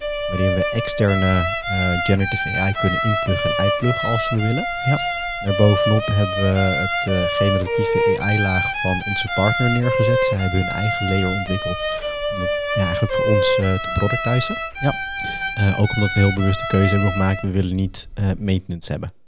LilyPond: \new Staff \with { instrumentName = "violin" } { \time 4/4 \tempo 4 = 110 d''2 e''4 f''4 | g''4 e''4 d''4 e''4 | f''2 d''4 dis''4 | f''4 d''4 ais'4 g''4 |
gis''8 g''8 f''4 c''4 f''4~ | f''4 dis''4 d''2 | c''4 e''2 g''4~ | g''4 fis''4 e''2 | }